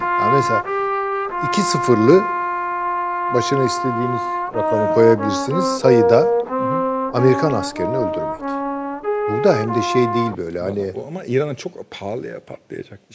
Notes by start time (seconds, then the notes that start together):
0.00 F4
0.65 G4
1.29 F4
4.53 D#4
5.17 C#4
5.49 C4
5.80 A#3
6.48 C4
7.13 C#4
7.74 D#4
8.38 C#4
9.03 G#4
9.67 F4